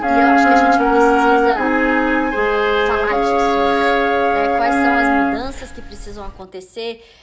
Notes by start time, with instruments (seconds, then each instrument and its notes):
0.00 bassoon C#4, clarinet C#4, oboe G#4, flute F5
0.43 bassoon C4
0.77 bassoon A#3, oboe A#4, flute F#5
1.54 bassoon C4, clarinet D#4, oboe G#4, flute G#5
2.30 bassoon G#3, clarinet G#4, oboe C5
3.08 bassoon C#4, oboe C#5, flute F5
4.62 clarinet C#4, oboe G#4